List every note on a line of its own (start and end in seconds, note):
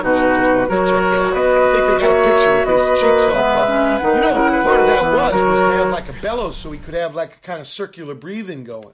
0.00 0.68 B2
0.00 0.66 D#4
0.00 0.68 F#4
0.00 0.69 B4
0.67 1.33 F#3
0.67 3.31 F#4
0.67 1.33 A#4
0.67 1.34 C#5
1.33 1.99 B3
1.33 1.99 B4
1.33 2.00 D#5
2.00 2.64 A#3
2.00 2.67 C#5
2.00 2.65 E5
2.64 2.97 B3
2.64 4.31 B4
2.64 3.31 D#5
2.99 3.32 A#3
3.32 3.99 G#3
3.32 3.65 B3
3.32 3.98 E5
3.66 3.99 C#4
3.98 4.30 D#3
3.98 4.33 D#4
3.98 5.30 F#5
4.30 4.63 C#3
4.30 4.64 E4
4.30 4.50 A#4
4.52 5.31 B4
4.63 4.96 D#3
4.63 4.97 F#4
4.98 5.31 E3
4.98 5.30 B3
5.30 5.97 F#3
5.30 5.96 F#4
5.30 5.97 A#4
5.30 5.97 C#5